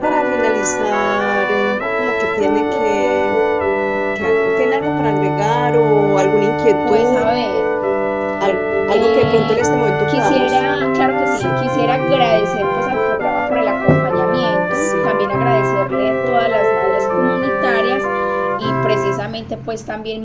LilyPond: <<
  \new Staff \with { instrumentName = "trumpet" } { \time 4/4 \tempo 4 = 100 b'4. cis''8 d''4 e''4 | fis''2 e''2 | fis''1~ | fis''4 e''2. |
fis''4 g''4 e''8 f''8 g''4~ | g''2 f''8 e''4 d''8~ | d''4. c''4 e''4.~ | e''8 d''2~ d''8 c''4 | }
  \new Staff \with { instrumentName = "horn" } { \time 4/4 fis'2 b'4 a'4~ | a'4 b'2 a'4~ | a'1 | b'2 a'2~ |
a'4 g'2 c''4~ | c''4 b'8 c''8 d''4 c''4~ | c''8 b'4 g'4 c''4.~ | c''2 b'4 g'4 | }
  \new Staff \with { instrumentName = "trombone" } { \time 4/4 d'4. e'8 fis'4 e'4 | d'2. cis'4 | d'1~ | d'2. cis'4 |
d'2 c'8 d'8 e'8 f'8 | g'4 f'8 e'8 d'8 e'16 f'16 g'8 a'8 | d'8 g'8 f'8 e'4 g'4 a'8~ | a'4 g'4 f'4 e'4 | }
  \new Staff \with { instrumentName = "tuba" } { \time 4/4 b2. cis'4 | d'8 cis'8 b8 a8 g4 a4 | d2. d'8 cis'8 | b8 a8 g4 fis8 g8 a4 |
d4 b4 c'4 c8 d8 | e8 f8 g8 a8 b8 c'4 f8~ | f8 g4 c4 c'8 b8 a8 | g8 f8 g2 c4 | }
>>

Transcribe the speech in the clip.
para finalizar, eh, como que tiene que, que, ¿tiene algo para agregar o alguna inquietud? Pues a ver. Al, algo eh, que pronto en este momento quisiera, podamos... claro que sí, sí, quisiera agradecer pues al programa por el acompañamiento, sí. también agradecerle a todas las madres comunitarias y precisamente pues también